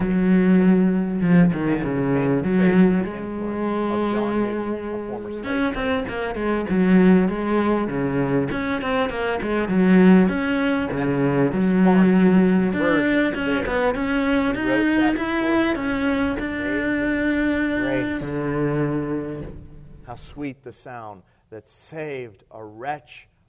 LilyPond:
\new Staff \with { instrumentName = "cello" } { \time 4/4 \tempo 4 = 99 fis2 f8 dis8 cis4 | fis4 gis2.~ | gis4 cis'8 c'8 ais8 gis8 fis4 | gis4 cis4 cis'8 c'8 ais8 gis8 |
fis4 cis'4 cis4 fis4~ | fis4 d'4 cis'8 b8 cis'4 | dis'4 e'4 cis'4 d'4~ | d'2 d2 | }